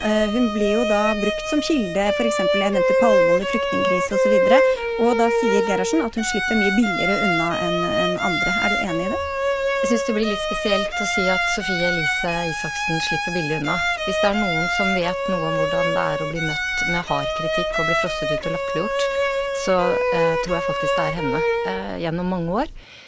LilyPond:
\new Staff \with { instrumentName = "violin" } { \time 4/4 \tempo 4 = 88 dis''2. d''4 | c''4 cis''4 c''4 ais'4~ | ais'4 fis''4 f''4 dis''4 | f''4 cis''2 dis''4 |
f''4 fis''4 gis''2 | f''8 dis''8 f''4 cis''2 | fis''4 dis''4 e''8 dis''8 cis''4~ | cis''4 b'4 cis''4 ais'4 | }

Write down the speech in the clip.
Eh, hun blir jo da brukt som kilde, f.eks. jeg nevnte palmeolje, flyktningkrise osv. Og, så og da sier Gerhardsen at hun slipper mye billigere unna enn andre. Er du enig i det? Jeg syns det blir litt spesielt å si at Sofie Elise Isaksen slipper billig unna. Hvis det er noen som vet noe om hvordan det er å bli møtt med hard kritikk og bli frosset ut og latterliggjort, så uh, tror jeg faktisk det er henne. Uh, gjennom mange år